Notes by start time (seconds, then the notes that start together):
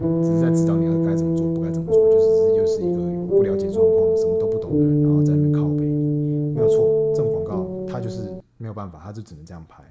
0.00 E3
1.87 A3
2.80 F3
3.29 G3
3.73 A3
4.69 D3
6.55 A3
7.50 F#3